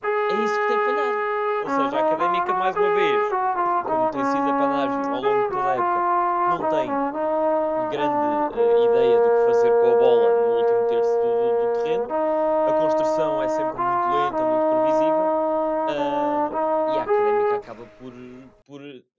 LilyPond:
\new Staff \with { instrumentName = "trombone" } { \time 4/4 \tempo 4 = 109 gis'2. cis'8 dis'8 | f'8 fis'8 gis'4 fis'8 f'8 dis'8 cis'8~ | cis'4. gis'8 fis'8 f'4. | dis'8 cis'8 dis'4. d'4 ais8~ |
ais1~ | ais2 dis'2~ | dis'4 f'4 dis'2~ | dis'4 d'4 dis'4 gis'4 | }